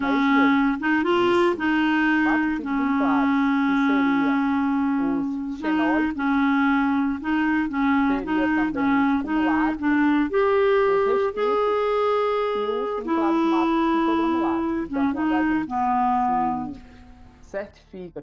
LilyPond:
\new Staff \with { instrumentName = "clarinet" } { \time 4/4 \tempo 4 = 115 cis'4. dis'8 f'4 dis'4~ | dis'4 cis'2.~ | cis'2~ cis'8. dis'4 cis'16~ | cis'4.~ cis'16 dis'4 cis'4 dis'16~ |
dis'8. cis'4 dis'4 d'4 g'16~ | g'4.~ g'16 gis'2~ gis'16~ | gis'4 e'2.~ | e'8 cis'8 dis'4 b2 | }